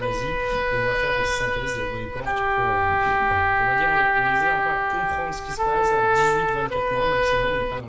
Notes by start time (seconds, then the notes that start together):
0.00 B4
2.25 G4
5.57 A4
6.70 B4